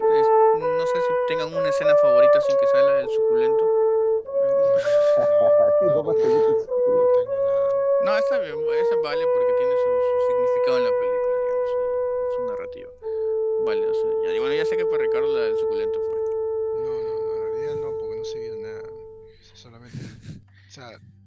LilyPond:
\new Staff \with { instrumentName = "horn" } { \time 4/4 \tempo 4 = 99 a'4 b'4. cis''8 d''4 | cis''4 a'2 cis''4 | d''2 a'4 b'4 | cis''2 ais'4 b'4~ |
b'1~ | b'4. a'2~ a'8~ | a'1~ | a'1 | }